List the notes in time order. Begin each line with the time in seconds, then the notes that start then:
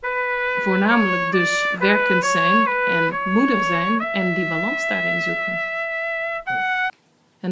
0.02 B4
0.89 C#5
1.32 D5
1.80 B4
2.22 C#5
2.66 B4
3.11 C#5
3.99 E5
6.46 F#5